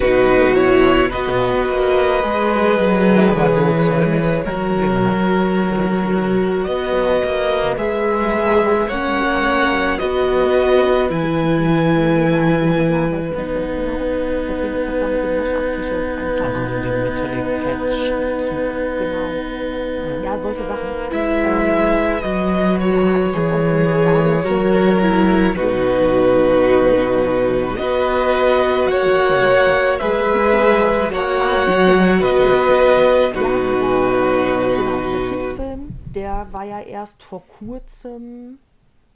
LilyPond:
<<
  \new Staff \with { instrumentName = "violin" } { \time 4/4 \tempo 4 = 54 b'8 cis''8 dis''2 cis''4~ | cis''2 dis''4 e''4 | fis''4 dis''4 gis''2 | fis''1~ |
fis''2. e''4 | dis''8 cis''2~ cis''8 b'4~ | b'4 dis''4 fis''4 e''4 | fis''4 dis''4 b'2 | }
  \new Staff \with { instrumentName = "violin" } { \time 4/4 fis'4 b'2. | ais'2 b'2 | cis''4 b'2.~ | b'1~ |
b'1~ | b'2 ais'4 fis'4~ | fis'4 b'4 cis''4 b'4 | cis''4 b'4 fis'2 | }
  \new Staff \with { instrumentName = "viola" } { \time 4/4 dis'8 e'8 fis'4 gis'2 | fis'2. gis'4 | cis'4 fis'4 e'2 | dis'1~ |
dis'2. e'4 | fis'4 gis'4 fis'8 e'8 dis'4~ | dis'4 fis'2 gis'4 | fis'2 dis'2 | }
  \new Staff \with { instrumentName = "cello" } { \time 4/4 b,4 b8 ais8 gis8 fis8 e4 | fis2 b8 ais8 gis4 | ais4 b4 e2 | b1~ |
b2~ b8 ais8 gis4 | fis4 e4 fis4 b,4~ | b,4 b4 ais4 gis4 | ais8 fis8 b4 b,2 | }
>>